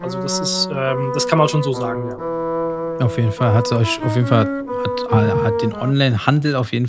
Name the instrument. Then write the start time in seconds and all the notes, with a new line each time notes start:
bassoon
0.00 F#3
0.84 B3
1.71 B2
2.17 E3
3.36 B3
3.81 E4
3.99 D#4
4.20 C#4
4.66 B3
5.07 A#3
5.70 G#3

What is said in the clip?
Also das ist, ähm, das kann man schon so sagen, ja. Auf jeden Fall hat es euch, auf jeden Fall hat, hat den Online-Handel auf jeden